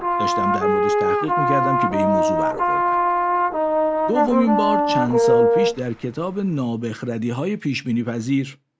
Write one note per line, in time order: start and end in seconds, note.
0.00 0.60 F4
0.60 1.24 G#4
1.27 1.91 F4
1.91 2.55 D#4
2.59 3.52 F4
3.52 4.13 D#4
4.13 4.29 D4
4.30 4.45 C4
4.45 5.09 D4
5.10 5.74 A#3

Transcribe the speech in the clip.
داشتم در موردش تحقیق می‌کردم که به این موضوع برخوردم. دومین بار چند سال پیش در کتاب نابخردی های پیش پذیر